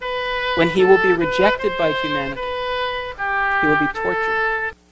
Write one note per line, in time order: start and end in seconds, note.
0.00 0.78 B4
0.78 1.18 A4
1.19 1.58 B4
1.58 2.35 C5
2.35 3.14 B4
3.18 3.94 G4
3.94 4.73 A4